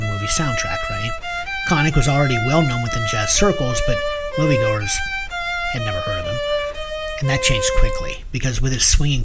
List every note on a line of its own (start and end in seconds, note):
0.00 1.20 E5
1.22 1.45 F5
1.45 1.91 G5
1.91 2.86 F5
2.86 3.34 E5
3.35 4.31 D5
4.31 4.79 C5
4.80 5.28 G5
5.30 5.77 F5
5.77 6.24 D#5
6.24 6.72 D5
6.74 7.22 D#5
7.22 8.18 C5